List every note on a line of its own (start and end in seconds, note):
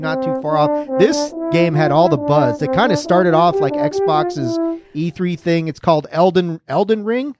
0.00 0.44 C4
0.46 0.86 D4
0.86 1.07 C4
1.07 1.29 D4
1.31 1.72 E4
1.72 1.94 F4
1.95 2.15 E4
2.15 2.58 D4
2.58 2.80 C4
2.81 3.03 D4
3.04 3.26 E4
3.26 3.48 F4
3.50 3.69 G4
3.69 3.91 D4
3.91 4.13 G4
4.13 4.35 F4
4.36 4.80 E4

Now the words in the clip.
Not too far off. This game had all the buzz. It kind of started off like Xbox's E3 thing. It's called Elden Elden Ring.